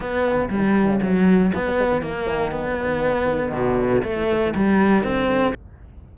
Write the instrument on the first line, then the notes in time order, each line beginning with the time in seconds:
cello
0.00 B3
0.49 G3
1.02 F#3
1.54 B3
2.02 A#3
2.51 B3
3.52 B2
4.03 A3
4.55 G3
5.03 C4